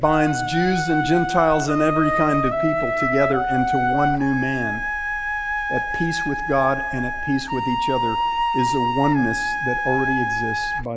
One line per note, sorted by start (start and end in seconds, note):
0.03 1.67 F#5
1.67 2.50 D#5
2.50 3.33 E5
3.33 4.16 F#5
4.19 7.47 G#5
7.47 9.14 A#5
9.14 10.81 G#5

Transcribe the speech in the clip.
binds Jews and Gentiles and every kind of people together into one new man, at peace with God and at peace with each other, is a oneness that already exists by